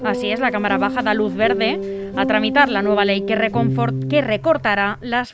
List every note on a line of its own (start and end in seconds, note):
0.00 0.68 B3
0.68 1.38 C4
1.42 2.12 G3
2.13 2.79 C4
2.79 3.50 G3
3.54 4.24 C3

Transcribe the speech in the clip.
Así es, la Cámara Baja da luz verde a tramitar la nueva ley que, que recortará las